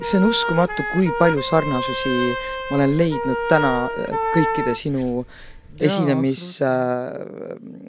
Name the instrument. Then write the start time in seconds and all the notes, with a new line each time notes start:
oboe
0.00 A#4
0.67 G#4
1.05 A#4
1.36 C5
3.10 A#4
4.10 A4